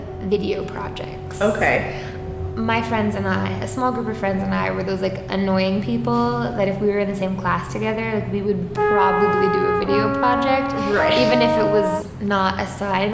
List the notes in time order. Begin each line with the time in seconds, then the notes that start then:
0.00 F#4
8.75 G#4
9.85 C#4
10.95 D#4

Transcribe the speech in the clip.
video projects. Okay. My friends and I, a small group of friends and I, were those like annoying people that if we were in the same class together, like we would probably do a video project. Right. Even if it was not assigned.